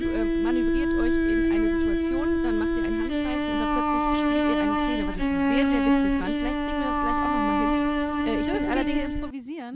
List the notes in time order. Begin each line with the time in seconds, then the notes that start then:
0.00 E4
3.09 D4
5.18 C#4
6.24 D4